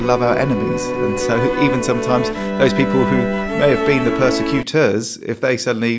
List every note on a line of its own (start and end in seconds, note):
0.00 1.15 B2
0.00 3.46 D4
0.00 2.33 F#4
0.00 2.31 B4
1.20 1.77 B3
1.77 2.35 A3
2.33 3.49 G3
2.33 3.47 B4
2.33 4.63 E5
3.46 4.63 A3
3.46 4.62 C#4
3.46 4.05 A4
4.07 4.63 E4